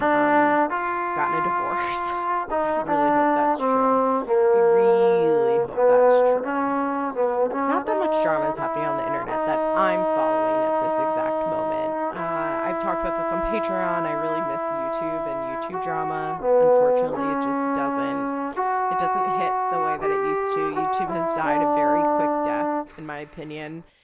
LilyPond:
\new Staff \with { instrumentName = "trombone" } { \time 4/4 \tempo 4 = 84 d'4 f'2~ f'8 dis'8 | d'4 c'4 ais2 | b4 cis'4 b8 cis'8 dis'4 | e'4 dis'2.~ |
dis'4 e'2.~ | e'2 fis'4 b4 | cis'2 fis'2 | g'4 fis'8 e'8 d'2 | }